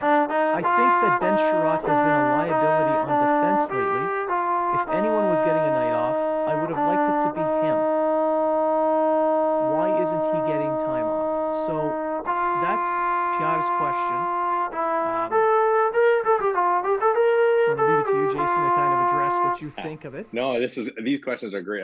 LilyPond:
\new Staff \with { instrumentName = "trombone" } { \time 4/4 \tempo 4 = 98 d'8 dis'8 f'4 dis'4 d'4 | dis'4 d'4 g'4 f'4 | dis'2. d'4 | dis'1~ |
dis'1 | f'1 | e'4 a'4 ais'8 a'16 g'16 f'8 g'16 a'16 | ais'4 a'8 g'8 f'2 | }